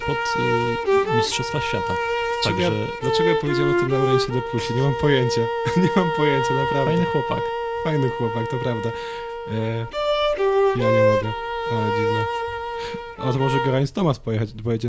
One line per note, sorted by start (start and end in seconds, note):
0.00 0.85 A#4
0.85 1.05 G4
1.05 1.27 A4
1.31 3.00 A#4
3.00 3.43 A4
3.46 3.89 F4
3.89 4.29 G4
4.29 9.90 A#4
9.92 10.35 D5
10.37 10.79 G4
10.79 11.22 C5
11.22 13.16 A#4
13.16 13.37 A4
13.38 13.81 A#4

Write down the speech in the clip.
pod y, Mistrzostwa Świata. Dlaczego, Także... ja, dlaczego ja powiedziałem o tym Laurencie de Plusie? Nie mam pojęcia. Nie mam pojęcia, naprawdę. Fajny chłopak. Fajny chłopak, to prawda. E, ja nie mogę, ale dziwne. A to może Geraint Thomas pojechać, pojedzie